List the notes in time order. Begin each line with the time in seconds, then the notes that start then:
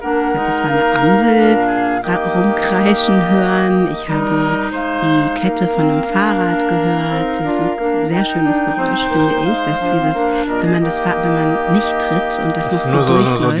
0.00 A#3 D4 A#4 F#5
0.35 G#3 D#4
0.68 A#3 F5
1.34 A#2 D4
1.66 G#4
2.03 D#3 A#3 G4 D#5
4.07 G3 D#4 A#4
4.71 G#3 C5 F5
5.40 A#3 A#4
5.73 C4
6.07 D4
7.08 C4 D#4
7.42 D4 F4
7.78 A#3 D4
8.08 D#4 G5
8.44 D4
8.76 C4 C5
9.09 A#3
9.44 G#3 F5
9.78 F3 D4
9.96 C4
10.13 A#3 D4
10.46 A#2 A#4 D#5
10.65 G#4
10.80 D#3 A#3 G4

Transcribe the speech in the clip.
ich glaube, das war eine Amsel rumkreischen hören. Ich habe die Kette von einem Fahrrad gehört. Das ist ein sehr schönes Geräusch, finde ich. Dass dieses, wenn man das, Fahr- wenn man nicht tritt und das, Das noch so nur so, nur so durchläuft.